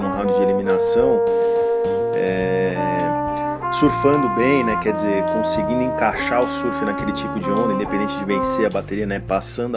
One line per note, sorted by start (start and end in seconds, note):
0.00 0.20 C#4
0.20 0.63 B3
0.63 2.74 A#3
2.74 3.59 D4
3.62 4.86 F4
4.86 6.14 D#4
6.17 7.40 C#4
7.40 7.83 C4
7.86 8.27 C#4
8.27 8.70 C4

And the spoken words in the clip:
num round de eliminação, é, surfando bem, né? Quer dizer, conseguindo encaixar o surf naquele tipo de onda, independente de vencer a bateria, né? Passando